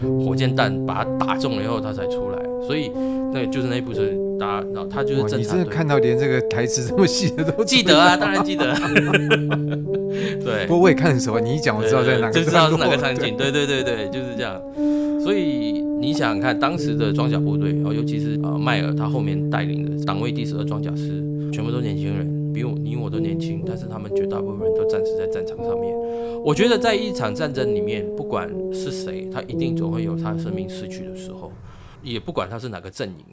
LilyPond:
\new Staff \with { instrumentName = "tuba" } { \time 4/4 \tempo 4 = 61 c4 c'4 b4 c'4 | g4 gis4 a4 b8 cis'8 | d'4 d4 g4 c'8 ais8 | a4 b4 cis'4 d'4~ |
d'4 d2.~ | d2.~ d8 e8 | fis8 g8 a4 ais4 b4 | gis4 fis4 e4 fis4 | }